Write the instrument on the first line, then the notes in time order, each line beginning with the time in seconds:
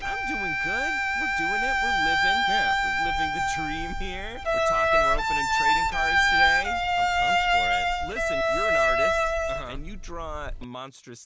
violin
0.00 G5
4.44 E5
5.18 A5
5.92 G5
6.64 F5
8.15 E5